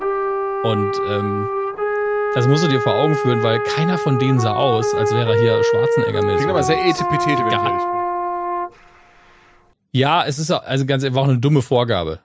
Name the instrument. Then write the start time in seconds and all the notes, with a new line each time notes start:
trombone
0.00 G4
1.77 G#4
4.37 F#4
4.80 G#4
5.25 A#4
6.12 G#4
6.54 F#4
6.97 F4